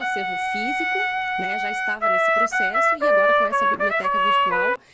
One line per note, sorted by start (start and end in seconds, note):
0.00 1.99 F#5
2.00 2.50 E5
2.51 2.73 F#5
2.73 2.98 E5
3.00 3.50 D5
3.50 3.75 C#5
3.79 3.90 D5
3.90 4.02 E5
4.02 4.50 C#5
4.50 4.75 B4